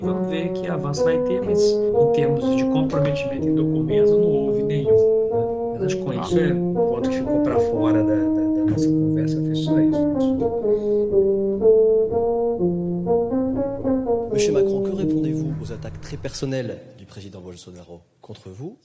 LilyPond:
\new Staff \with { instrumentName = "tuba" } { \time 4/4 \tempo 4 = 124 fis2 b4 gis4 | ais4 c'4 cis'4 dis4 | gis2 a4 ais4 | fis4 f4 ais8 c'8 d'8 ais8 |
dis'2 dis2 | dis'8 d'8 c'8 ais8 gis4 g4 | a4 ais4 f4 ais8 c'8 | cis'8 c'8 ais8 gis8 g4 dis4 | }